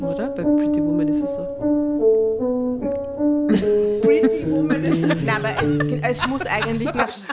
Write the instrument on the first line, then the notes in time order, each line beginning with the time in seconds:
tuba
0.00 C#4
0.43 D4
1.19 C#4
1.60 D4
1.99 A3
2.39 B3
2.81 C#4
3.17 D4
3.60 G#3
4.00 A3
4.41 D#3
4.81 E3
5.19 C#3
5.60 D3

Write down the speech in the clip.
oder? Bei Pretty Woman ist es so. Pretty Woman ist Nein, aber es, es muss eigentlich nach.